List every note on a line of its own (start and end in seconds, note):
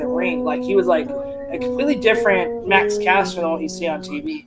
0.00 1.05 B3
1.05 1.57 C#4
1.57 2.11 B3
2.12 2.66 A#3
2.66 3.18 G#3
3.18 4.25 F#3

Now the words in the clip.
the ring. Like he was like a completely different Max Caster than what you see on TV.